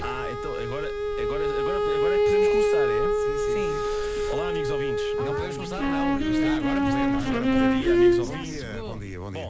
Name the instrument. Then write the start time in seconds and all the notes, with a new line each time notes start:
viola
0.00 G#4
5.79 C#4
6.20 D#4
6.61 C#4
7.24 C4
7.32 A#3
7.41 C4
7.84 F4